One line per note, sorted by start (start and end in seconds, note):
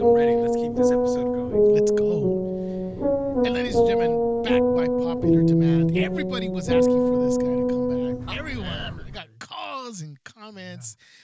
0.00 0.74 A#3
0.76 1.50 B3
1.52 2.21 G#3
2.21 2.95 F#3
3.01 3.34 C#4
3.34 3.71 B3
3.73 4.47 A#3
4.47 5.21 B3
5.22 5.93 E3
5.93 6.67 F#3
6.67 8.15 B3